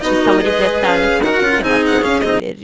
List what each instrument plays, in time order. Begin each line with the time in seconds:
0.00 bassoon B3, cello D#4, clarinet F#4, violin D#5
0.22 bassoon A#3
0.40 bassoon G#3, cello G#4, clarinet B4
0.82 bassoon C#4, violin F5
1.21 bassoon D#4, cello F#4, clarinet A#4, violin F#5
1.40 bassoon C#4, cello F4
1.62 bassoon C4, cello D#4, clarinet G#4, violin G#5
1.86 violin F#5
2.02 cello C#4, bassoon C#4, violin F5
2.20 bassoon C4, cello D#4, violin D#5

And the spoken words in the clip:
ci stavo riflettendo, ho detto, ma perché Matti ha detto Wheeler